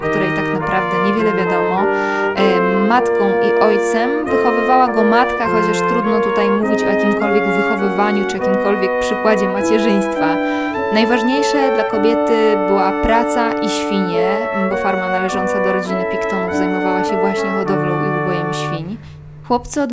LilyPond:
<<
  \new Staff \with { instrumentName = "trumpet" } { \time 4/4 \tempo 4 = 102 dis''4 d''4 c''4 ais'4 | c''4 d''2~ d''16 dis''8.~ | dis''16 d''4 c''4 cis''4 dis''8.~ | dis''16 f''4 fis''4 dis''4.~ dis''16~ |
dis''16 gis''4 g''4 a''4. g''16~ | g''16 fis''2.~ fis''8. | e''4 fis''4 d''4 e''4 | fis''4 e''4 d''2 | }
  \new Staff \with { instrumentName = "horn" } { \time 4/4 ais'2 a'4 g'4 | f'1~ | f'4~ f'16 a'4 ais'4 gis'8.~ | gis'4~ gis'16 fis'4 b'4.~ b'16~ |
b'2~ b'16 a'4 cis''8.~ | cis''16 d''2.~ d''8. | cis''2 b'4 a'4~ | a'1 | }
  \new Staff \with { instrumentName = "trombone" } { \time 4/4 g'4 f'4. dis'8 d'4 | c'4 ais2~ ais16 c'8.~ | c'16 ais4 f'2 dis'8.~ | dis'16 cis'2 fis'4.~ fis'16~ |
fis'16 e'2. a'8.~ | a'1~ | a'4 fis'2 e'4~ | e'8 d'4 cis'8 fis'2 | }
  \new Staff \with { instrumentName = "tuba" } { \time 4/4 dis4 ais4 f4 g4 | a4 ais2~ ais16 a8.~ | a16 ais4 f4 ais4 c'8.~ | c'16 cis'4 ais4 b4.~ b16~ |
b16 e'4 d'4 cis'4 a8.~ | a16 d'2.~ d'8. | a4 ais4 b4 cis'4 | d'4 a4 d2 | }
>>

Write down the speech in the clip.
której tak naprawdę niewiele wiadomo, e, matką i ojcem. Wychowywała go matka, chociaż trudno tutaj mówić o jakimkolwiek wychowywaniu czy jakimkolwiek przykładzie macierzyństwa. Najważniejsze dla kobiety była praca i świnie, bo farma należąca do rodziny Piktonów zajmowała się właśnie hodowlą i ubojem świń. Chłopcy od